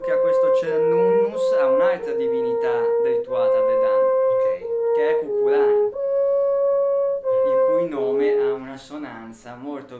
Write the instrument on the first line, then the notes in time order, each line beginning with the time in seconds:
horn
0.00 C5
0.64 A#4
1.32 C5
1.99 A#4
3.26 C5
4.60 A#4
5.25 G#4
5.92 C#5
7.23 C5
7.93 G#4